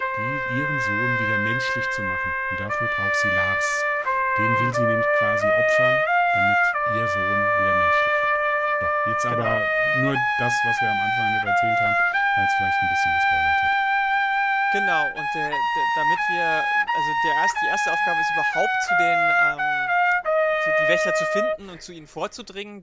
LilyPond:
\new Staff \with { instrumentName = "trumpet" } { \time 4/4 \tempo 4 = 89 c''1 | d''2 c''4 d''4 | dis''4 f''4 d''2~ | d''2 dis''4 gis''4 |
g''4 f''4 g''2~ | g''2~ g''8 gis''8 ais''4 | gis''4 ais''4 gis''4. fis''8 | f''4 fis''8 f''8 dis''2 | }